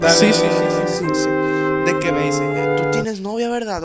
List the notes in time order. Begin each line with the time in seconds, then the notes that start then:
0.00 F3 B3 D4 G4
1.01 D#3 C4 G4 C5
2.03 D3 G#4 F5
2.54 B3